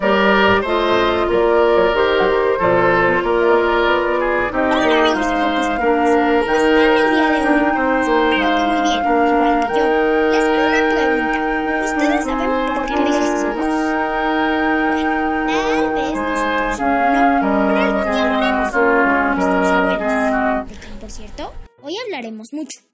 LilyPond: <<
  \new Staff \with { instrumentName = "flute" } { \time 4/4 \tempo 4 = 93 d''4 dis''4 d''4 c''4~ | c''4 d''2 dis''4 | f''2 g''2~ | g''4 f''2 g''4~ |
g''2. gis''4~ | gis''4 g''2.~ | g''4 gis''4 f''4 dis''4~ | dis''4 cis''4 dis''2 | }
  \new Staff \with { instrumentName = "oboe" } { \time 4/4 ais'4 c''4 ais'2 | a'4 ais'4. gis'8 g'4 | c''4 ais'2. | c''2 ais'2~ |
ais'2. c''4 | ais'1~ | ais'4 c''4 gis'4 ais'4 | gis'8 fis'8 f'4 ais'4 gis'8 fis'8 | }
  \new Staff \with { instrumentName = "clarinet" } { \time 4/4 g'4 f'2 g'4 | f'2. dis'4~ | dis'4 d'4 dis'2~ | dis'2 d'4 dis'4~ |
dis'1 | f'4 dis'2.~ | dis'2 cis'2 | c'4 cis'2 c'4 | }
  \new Staff \with { instrumentName = "bassoon" } { \time 4/4 g4 a4 ais4 dis4 | f4 ais4 b4 c'8 ais8 | gis4 ais4 dis4 dis'8 d'8 | c'8 ais8 gis4 ais4 dis4~ |
dis2 dis'8 d'8 c'4 | d'4 dis'2. | dis4 gis4 cis'4 g4 | gis4 ais8 gis8 fis4 gis4 | }
>>